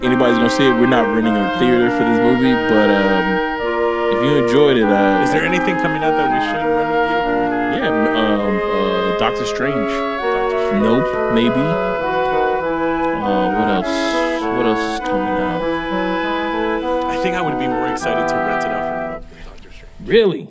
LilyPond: <<
  \new Staff \with { instrumentName = "flute" } { \time 4/4 \tempo 4 = 100 c''2 f''2 | g''2 d''2 | g''4 gis''4 g''8. f''4~ f''16~ | f''4 dis''2. |
e''4 fis''8 e''8 dis''4 e''4 | fis''4 gis''4 fis''4 e''4 | fis''2 gis''2 | fis''2 e''2 | }
  \new Staff \with { instrumentName = "oboe" } { \time 4/4 g'2 c''4 ais'4~ | ais'1 | g'4 gis'16 g'16 gis'8 ais'8 gis'8 ais'4~ | ais'8 gis'8 g'4 c''2 |
cis''2 b'2~ | b'2~ b'8 ais'8 gis'4 | cis''4 b'2.~ | b'4. a'8 g'2 | }
  \new Staff \with { instrumentName = "clarinet" } { \time 4/4 dis'2. d'4 | dis'2 f'2 | d'4 dis'2. | d'4 dis'4 gis'2~ |
gis'4 fis'2 gis'4 | fis'4 e'4 dis'4 e'4~ | e'4 dis'4 e'2~ | e'4 dis'4 b2 | }
  \new Staff \with { instrumentName = "bassoon" } { \time 4/4 c'4. ais8 gis8 f8 ais4 | dis2 ais2 | b4 c'4 ais8 gis8 ais4 | ais,4 dis4 gis2 |
cis'4 ais4 b8 a8 gis8 fis8 | e8 dis8 e4 b8 gis8 cis'8 b8 | a4 b4 e8 fis8 gis8 a8 | b4 b,4 e2 | }
>>